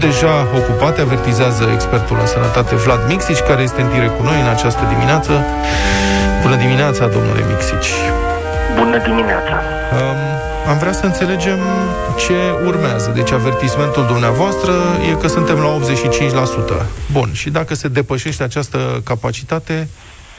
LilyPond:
<<
  \new Staff \with { instrumentName = "flute" } { \time 4/4 \tempo 4 = 114 dis''4. e''8 fis''2 | d''4 cis''4 d''4 e''4 | fis''4 g''4 fis''4 g''4~ | g''4 d''4 dis''4 f''4 |
g''1~ | g''2 f''8 dis''8 d''4 | dis''4 c''4 d''4 c''4 | ais'4 c''4 d''2 | }
  \new Staff \with { instrumentName = "clarinet" } { \time 4/4 fis'2. ais'4 | b'4 ais'4 b'4 a'4~ | a'2. b'4~ | b'2 c''4 ais'4~ |
ais'1~ | ais'4 c''2 ais'4~ | ais'4 c''4. ais'8 g'4~ | g'4 f'2. | }
  \new Staff \with { instrumentName = "trombone" } { \time 4/4 b2 cis'2 | d'8 e'8 fis'2 e'4 | d'4 e'4 d'2~ | d'4 g'2 f'4 |
dis'1~ | dis'2 f'2 | g'4 f'2 dis'4 | d'4 c'4 ais4 c'4 | }
  \new Staff \with { instrumentName = "double bass" } { \time 4/4 b,4 b4 ais4 fis4 | b4 fis4 b4 cis'4 | d'4 cis'4 d'4 g4~ | g2 c'4 d'4 |
dis'2 dis2 | dis'8 d'8 c'8 ais8 a4 ais8 gis8 | g4 a4 ais4 c'4 | g4 a4 ais2 | }
>>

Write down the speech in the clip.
deja ocupate, avertizează expertul în sănătate Vlad Mixici, care este în tire cu noi în această dimineață. Bună dimineața, domnule Mixici! Bună dimineața! Um, am vrea să înțelegem ce urmează. Deci avertismentul dumneavoastră e că suntem la 85%. Bun, și dacă se depășește această capacitate,